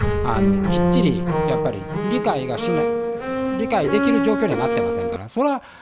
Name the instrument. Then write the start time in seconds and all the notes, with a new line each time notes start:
double bass
0.01 G#3
0.33 G3
0.65 F3
1.30 D#3
1.94 G#3
2.57 A#3
3.20 C4
3.86 C#4
4.53 A#3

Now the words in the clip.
あのきっちりやっぱり理解がしない理解できる状況にはなってませんからそれは